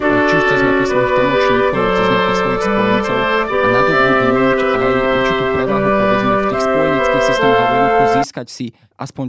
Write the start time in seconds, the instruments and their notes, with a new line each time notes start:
0.00 bassoon D4, clarinet F#4, oboe A4, flute D5
0.45 bassoon C#4
0.88 bassoon B3, oboe B4
1.30 clarinet G4
1.72 bassoon F#3, clarinet A4, oboe C5
2.60 bassoon G3, oboe B4
3.03 bassoon A3, oboe C5
3.47 bassoon B3, clarinet G4, oboe D5
3.90 bassoon C4, flute E5
4.34 oboe C5
4.56 oboe B4
4.78 bassoon C3, oboe C5
5.64 bassoon G3, oboe B4, flute D5
6.52 bassoon C4, oboe C5, flute E5
6.97 bassoon B3
7.36 bassoon A3, clarinet A4, flute F5